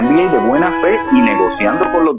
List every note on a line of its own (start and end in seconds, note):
0.00 0.52 D#4
0.00 0.52 F#4
0.00 1.04 B4
0.00 0.52 F#5
0.52 1.55 E4
0.52 1.04 E4
0.52 1.04 G#5
1.05 1.57 C#4
1.05 1.57 C#5
1.05 1.53 A5
1.53 2.05 C4
1.53 2.05 D#4
1.53 2.05 D#5
1.53 2.04 G#5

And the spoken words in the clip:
NBA de buena fe y negociando con los